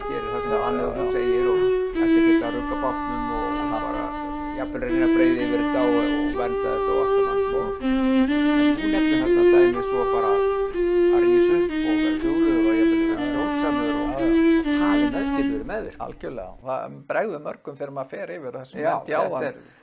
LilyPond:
\new Staff \with { instrumentName = "viola" } { \time 4/4 \tempo 4 = 123 gis'2 fis'2 | e'4 d'2.~ | d'2 e'4 d'4~ | d'4 g'2. |
c'4 d'4 dis'4 f'4 | g'2 f'2 | dis'4 e'2 d'4~ | d'4 e'4 d'4 cis'4 | }